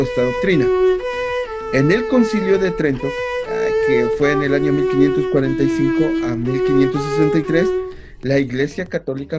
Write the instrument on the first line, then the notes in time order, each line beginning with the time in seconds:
viola
0.00 B4
0.50 F#4
0.99 B4
1.46 A4
2.99 B4
3.45 A4
4.21 G4
4.45 F#4
5.44 E4
6.46 F#4
6.94 G#4
7.44 F#4